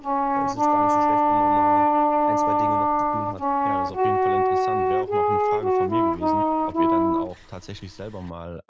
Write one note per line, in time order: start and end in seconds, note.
0.00 0.54 C#4
0.54 3.34 D4
3.34 3.90 C#4
3.92 5.04 F#4
5.06 5.59 G#4
5.59 5.87 F#4
5.87 6.15 E4
6.18 6.72 D#4
6.72 7.28 E4